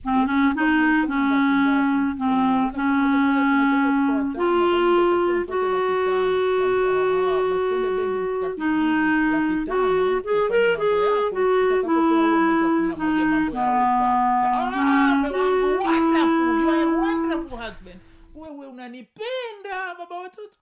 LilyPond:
\new Staff \with { instrumentName = "clarinet" } { \time 4/4 \tempo 4 = 110 c'8 cis'8 dis'4 cis'2 | c'4 cis'2. | f'2 fis'2~ | fis'2.~ fis'8. dis'16~ |
dis'4.~ dis'16 fis'4 gis'8 ais'8 gis'16~ | gis'8. fis'4 e'2 dis'16~ | dis'8. b2~ b16 cis'4 | fis'4 e'2. | }